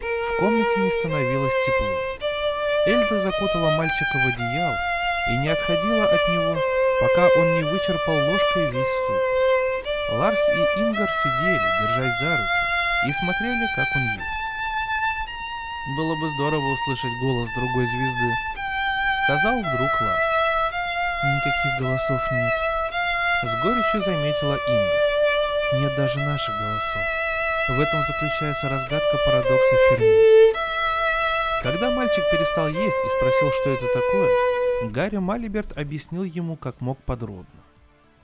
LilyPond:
\new Staff \with { instrumentName = "violin" } { \time 4/4 \tempo 4 = 55 ais'4 c''4 d''4 dis''8 g''8 | f''4 d''4 c''4 d''4 | c''4 d''4 e''4 f''4 | g''4 a''4 ais''2 |
a''4 g''4 e''4 f''4 | e''4 f''8 e''8 d''2 | e''2~ e''8 d''8 c''8 a'8 | e''4 d''4 c''4 b'4 | }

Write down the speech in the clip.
в комнате не становилось тепло. Эльда закутала мальчика в одеяло и не отходила от него, пока он не вычерпал ложкой весь суп. Ларс и Ингар сидели, держась за руки, и смотрели, как он ест. «Было бы здорово услышать голос другой звезды»,— сказал вдруг Ларс. «Никаких голосов нет»,— с горечью заметила Ингар. «Нет даже наших голосов. В этом заключается разгадка парадокса Ферми». Когда мальчик перестал есть и спросил, что это такое, Гарри Малиберт объяснил ему как мог подробно.